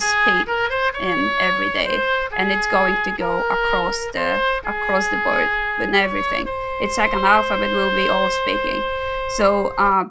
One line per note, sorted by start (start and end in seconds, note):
0.00 0.46 G#4
0.46 0.69 A#4
0.69 0.92 C5
0.93 1.83 C#5
1.83 2.30 C5
2.31 3.20 G#4
3.20 4.12 A#4
4.15 4.61 C5
4.64 6.01 G#4
6.01 6.45 C#5
6.45 9.91 C5